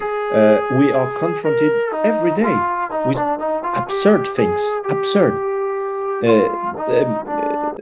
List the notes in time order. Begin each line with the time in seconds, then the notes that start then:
0.00 G#4
1.43 A#4
1.91 D#4
2.43 F4
2.90 D#4
3.15 D4
3.39 D#4
3.63 F4
3.88 G4
4.36 G#4
4.83 G4
6.26 F4
6.77 D#4
7.26 D4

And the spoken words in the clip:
uh, we are confronted every day with absurd things. Absurd. Uh, um,